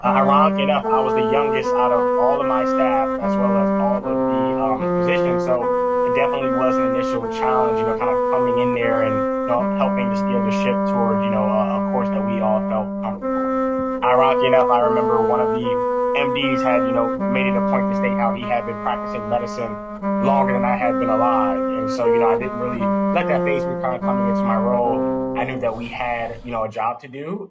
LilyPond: \new Staff \with { instrumentName = "bassoon" } { \time 4/4 \tempo 4 = 75 g4 a4 b4 c'4 | g4 c4 f4 b4 | c'4 a4 b4 c'4 | g1~ |
g8 c'4 b4 a4 b8~ | b8 c'4 g4. gis4~ | gis4 g4 c'4. ais8 | gis8 g8 f4 g4 c4 | }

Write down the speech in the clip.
Uh, ironically enough, I was the youngest out of all of my staff as well as all of the um, physicians. So it definitely was an initial challenge, you know, kind of coming in there and, you know, helping to steer the ship towards, you know, a, a course that we all felt comfortable. Ironically enough, I remember one of the MDs had, you know, made it a point to state how he had been practicing medicine longer than I had been alive. And so, you know, I didn't really let that faze me kind of coming into my role. I knew that we had, you know, a job to do.